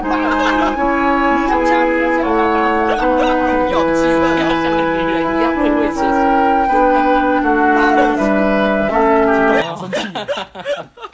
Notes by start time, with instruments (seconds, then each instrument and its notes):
0.00 bassoon G#3, clarinet D#4, oboe C5, flute G#5
0.75 bassoon C#4, clarinet E4, oboe C#5
1.49 bassoon B3, oboe G#4
2.21 bassoon A3, oboe C#5, flute F#5
2.95 bassoon B3, clarinet D#4
3.01 oboe B4
3.68 bassoon E3, clarinet E4
3.74 flute G#5
5.22 bassoon E4
5.55 bassoon D4
5.95 bassoon C#4, oboe A#4, flute G5
6.67 bassoon B3, clarinet D4, oboe B4
7.42 bassoon A3, oboe F#4, flute F#5
8.16 bassoon G3, oboe B4, flute E5
8.89 bassoon A3, clarinet C#4, oboe A4
9.26 oboe G4